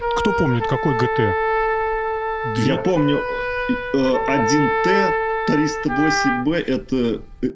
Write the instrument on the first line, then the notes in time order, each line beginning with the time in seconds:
oboe
0.00 A#4
0.59 A4
2.94 B4
4.12 A4
5.87 G4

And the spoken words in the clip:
кто помнит, какой ГТ? Две... Я помню 1Т э, 308Б это э,